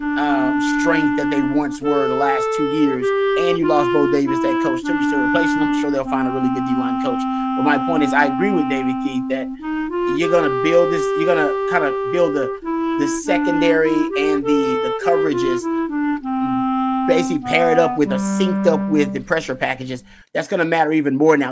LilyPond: \new Staff \with { instrumentName = "clarinet" } { \time 4/4 \tempo 4 = 100 d'2. a'4~ | a'4 g'4 f'4 e'4 | d'2 c'2~ | c'1 |
dis'8 f'8 g'2.~ | g'4 e'4 d'4 e'8 g'8 | a'4 g'8 f'8 e'8 d'8 c'4~ | c'4 b4 g2 | }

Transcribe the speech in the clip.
um, strength that they once were the last two years, and you lost Bo Davis, that coach too. You're still replacing them. I'm sure they'll find a really good D line coach. But my point is, I agree with David Keith that you're gonna build this. You're gonna kind of build the the secondary and the the coverages basically pair it up with or synced up with the pressure packages. That's going to matter even more now.